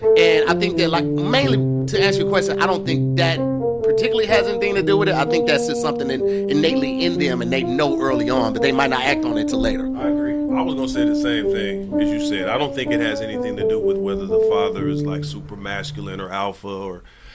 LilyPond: \new Staff \with { instrumentName = "tuba" } { \time 4/4 \tempo 4 = 126 a4 f8 e8 d4 c4 | g2 c4 c'8 ais8 | a4 ais4 dis4 ais4~ | ais4 g4 c'4 f4 |
f'8 e'8 d'8 c'8 ais4 dis'8 d'8 | c'4 d'4 c'4 d'4 | g4 d'4 cis'4 d'8 cis'8 | b8 a8 g4 a4 d4 | }